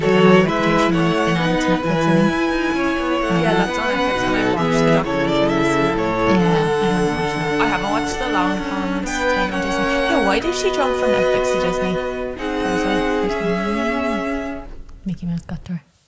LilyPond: <<
  \new Staff \with { instrumentName = "violin" } { \time 4/4 \tempo 4 = 131 cis''4 e''4 fis''2 | gis''2. fis''4~ | fis''2 e''4 cis''8 d''8 | e''4 cis''4 fis''2~ |
fis''2.~ fis''8. g''16~ | g''8. fis''2 dis''4~ dis''16~ | dis''2. fis''4~ | fis''4 e''2. | }
  \new Staff \with { instrumentName = "violin" } { \time 4/4 a'4 b'4 cis''4 b'4~ | b'2 cis''4. a'8 | b'4. a'8 gis'4 a'4~ | a'1~ |
a'2.~ a'8. b'16~ | b'8. cis''2 b'4~ b'16~ | b'2. gis'4~ | gis'1 | }
  \new Staff \with { instrumentName = "viola" } { \time 4/4 fis'4 e'2 dis'4 | e'1~ | e'8 cis'8 dis'4 b4 e'4~ | e'2 d'2~ |
d'1~ | d'8. cis'2 fis'4~ fis'16~ | fis'2. dis'4~ | dis'4 cis'2. | }
  \new Staff \with { instrumentName = "cello" } { \time 4/4 fis4 gis4 a4 b4 | e4 e'8 dis'8 cis'8 b8 a8 fis8 | b4 b,4 e4 cis4~ | cis4 a,4 d2~ |
d4.~ d16 d'4 cis'4 b16~ | b8. ais2 b4~ b16~ | b2. c'4~ | c'4 cis'2. | }
>>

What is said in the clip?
Like I know the Reputation one has been added to Netflix. I think. yeah, um, that's on Netflix and I watched the documentary Miss America. Yeah, I haven't watched that. I haven't watched the Long Ponds thing on Disney. Yeah, why did she jump from Netflix to Disney? There's a riddle. Mickey Mouse got to her.